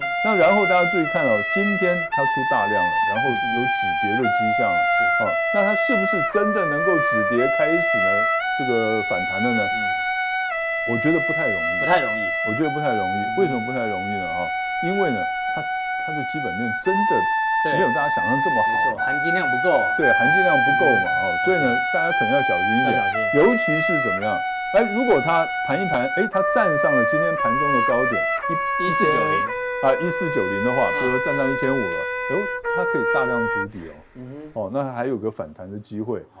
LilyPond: \new Staff \with { instrumentName = "trumpet" } { \time 4/4 \tempo 4 = 57 f''4 e''4 a''4 g''4 | f''4 e''4 d''4 e''4 | fis''2 e''2 | fis''1 |
a''2 fis''4 g''4 | fis''4 g''4 e''4 fis''4~ | fis''4 d''4 cis''8 d''16 e''16 cis''4 | b'2. ais'4 | }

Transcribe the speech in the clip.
那然后大家注意看哦，今天它出大量了，然后有止跌的迹象了。是哦，那它是不是真的能够止跌开始呢？这个反弹了呢？嗯，我觉得不太容易，不太容易。我觉得不太容易。为什么不太容易呢？哈，因为呢，它它的基本面真的。没有大家想象这么好，没错，含金量不够。对，含金量不够嘛，哦，所以呢，大家可能要小心一点，小心。尤其是怎么样？哎，如果它盘一盘，哎，它站上了今天盘中的高点一一四九零啊，一四九零的话，比如说站上一千五了，哎呦，它可以大量筑底哦，嗯哼，哦，那还有个反弹的机会。